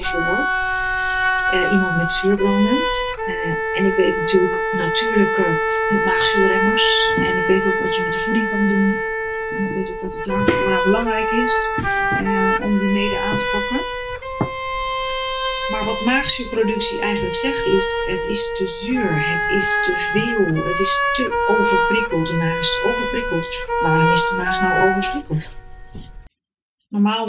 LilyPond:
\new Staff \with { instrumentName = "oboe" } { \time 4/4 \tempo 4 = 76 fis'2. b'4 | a'1~ | a'1~ | a'4 b'4 a'4 g'8 a'8 |
b'2 c''2~ | c''4 ais'2. | gis'2 cis''4 ais'4 | b'2 ais'4 fis'4 | }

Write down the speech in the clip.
voor. Eh, iemand met zuurbranden. Eh, en ik weet natuurlijk natuurlijke maagzuurremmers. En ik weet ook wat je met de voeding kan doen. En ik weet ook dat het daarvoor belangrijk is om die mede aan te pakken. Maar wat maagzuurproductie eigenlijk zegt is, het is te zuur, het is te veel, het is te overprikkeld. De maag is te overprikkeld. Waarom is de maag nou overprikkeld? Normaal